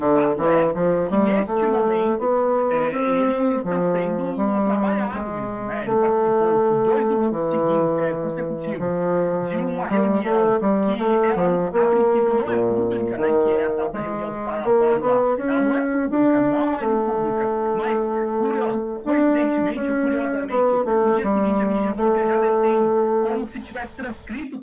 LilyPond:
\new Staff \with { instrumentName = "bassoon" } { \time 4/4 \tempo 4 = 82 d8 e8 f8 g8 a4 b4 | c'4 f4 g4 gis4 | a2 e2 | f4. g8 a8 g8 a8 f8 |
ais4 ais,4 dis4 gis4 | ais8 b8 cis'4 d'4 a4~ | a2 d'4 cis'4 | b8 a8 g4 a2 | }